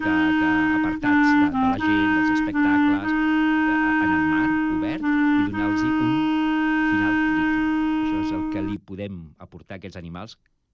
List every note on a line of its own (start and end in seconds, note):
0.00 0.98 D#4
1.01 1.50 D4
1.50 1.75 C4
1.77 2.50 D#4
2.50 3.00 D4
3.00 4.99 D#4
4.99 5.49 D4
5.50 8.75 D#4